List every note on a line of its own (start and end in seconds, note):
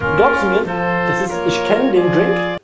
0.00 0.64 A#3
0.00 0.64 C#4
0.00 0.64 F4
0.00 0.63 A#4
0.64 1.29 F3
0.64 2.58 F4
0.64 1.29 A4
0.64 1.29 C5
1.29 1.96 A#3
1.29 1.94 A#4
1.29 1.96 C#5
1.96 2.58 F3
1.96 2.58 G#4
1.96 2.58 D5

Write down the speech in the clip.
Glaubst du mir, das ist, ich kenne den Drink,